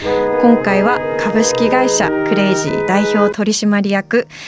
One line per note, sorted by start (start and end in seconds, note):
0.00 0.32 G#3
0.00 0.65 B3
0.00 0.66 D#4
0.00 2.01 G#4
0.32 0.65 A#3
0.65 1.31 B3
0.65 3.31 D#4
0.65 0.99 G#4
1.01 1.34 A#4
1.31 1.65 A#3
1.31 1.99 B4
1.65 1.99 G#3
1.99 2.66 D#3
1.99 2.66 G4
1.99 2.66 A#4
2.66 3.32 G#3
2.66 3.32 G#4
2.66 3.32 B4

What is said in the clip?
今回は株式会社クレイジー代表取締役、